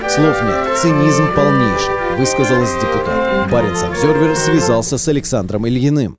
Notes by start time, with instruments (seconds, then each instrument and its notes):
0.00 double bass B3, cello G4, saxophone D5, oboe G5
0.23 oboe F5
0.45 double bass C4, oboe E5
0.65 cello A4, saxophone C5
0.76 cello A#4
0.86 double bass F3, cello A4, oboe D5
1.30 double bass G3, cello G4, saxophone B4
1.78 double bass G4
1.98 double bass F4
2.17 double bass D#4, saxophone C5, oboe G5
2.40 double bass D4, cello F4
2.59 double bass C4, cello G4, oboe D#5
2.83 double bass A#3
3.04 double bass A3, cello C4, oboe F5
3.28 double bass G3
3.48 double bass F3, cello F4, saxophone A#4, oboe D#5
3.70 saxophone A4
3.90 double bass A#3, saxophone A#4, oboe C#5
4.13 oboe C5
4.35 double bass D#3, cello F#4
4.56 double bass F3, cello F4, saxophone A4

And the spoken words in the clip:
Слов нет. Цинизм полнейший, высказалась депутат. Баренц Обзервер связался с Александром Ильиным.